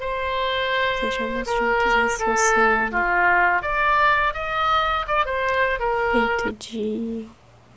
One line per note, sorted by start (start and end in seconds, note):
0.00 1.45 C5
1.46 2.18 A#4
2.19 2.91 A4
2.91 3.62 F4
3.62 4.33 D5
4.33 5.05 D#5
5.07 5.25 D5
5.25 5.79 C5
5.79 6.51 A#4